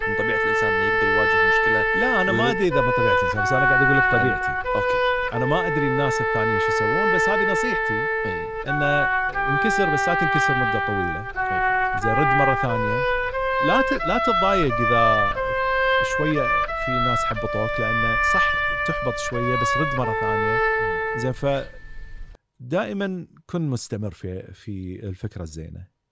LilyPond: \new Staff \with { instrumentName = "oboe" } { \time 4/4 \tempo 4 = 90 a'1 | b'4 fis'2 b'4 | a'1~ | a'4 fis'4 g'2~ |
g'4 fis'4 g'4 b'4 | c''4 e''4 d''4 c''4~ | c''8 d''8 e''4 d''2~ | d''4 cis''4 a'2 | }